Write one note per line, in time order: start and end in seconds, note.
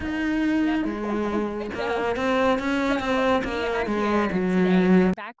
0.00 0.84 D#4
0.84 1.70 G#3
1.74 2.16 A#3
2.16 2.58 C4
2.58 2.99 C#4
2.99 3.42 C4
3.44 3.86 A#3
3.86 4.29 G#3
4.32 5.14 F#3